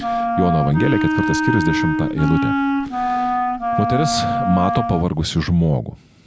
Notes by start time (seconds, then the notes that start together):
0.00 A#3
0.72 D#4
2.14 C#4
2.89 B3
3.59 A#3